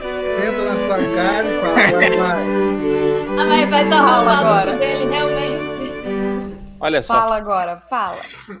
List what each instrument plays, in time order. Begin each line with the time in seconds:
0.00 cello B3, viola F#4, violin B4 D5
0.27 cello A3
0.46 cello G#3, viola B3, violin E5
0.72 violin D5
0.92 cello A3, viola E4, violin A4 C#5
1.40 cello B3, viola D4, violin D5
1.63 viola E4, violin G#4
1.86 cello A3, viola F#4, violin A4 C5
2.29 cello G3, violin D4 B4, viola G4
2.77 cello D3, viola F#4, violin A4
3.26 cello G3, viola G4, violin B4
3.71 violin E4 C#5, viola A4
4.17 cello F#3, viola A3, violin A4
4.39 cello E3, violin G4
4.63 cello D3, violin F#4 D5
6.02 cello G3, viola B3, violin G4